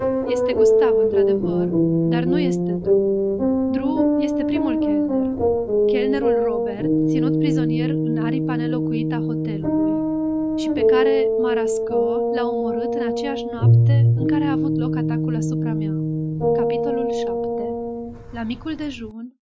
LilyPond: \new Staff \with { instrumentName = "tuba" } { \time 4/4 \tempo 4 = 106 c'8 b8 a4 g8 f8 e4 | f4 g4 c'4 d'4 | dis'8 d'8 c'8 ais8 gis4 ais4 | dis1~ |
dis4 dis'2 a4~ | a4 ais2. | ais,4 dis2.~ | dis4 ais2. | }